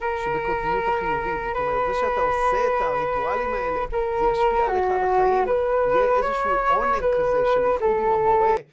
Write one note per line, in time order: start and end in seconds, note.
0.00 1.53 A#4
1.53 3.87 B4
3.92 4.68 A#4
4.68 5.45 F#4
5.46 6.22 B4
6.22 7.00 C#5
7.00 7.78 B4
7.80 8.57 A4